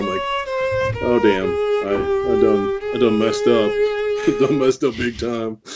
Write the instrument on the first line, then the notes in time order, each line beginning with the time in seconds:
violin
0.00 C#5
0.45 C5
0.93 A#4
1.40 G#4
1.88 G4
2.80 G#4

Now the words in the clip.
I'm like, oh damn, I I done I done messed up, done messed up big time.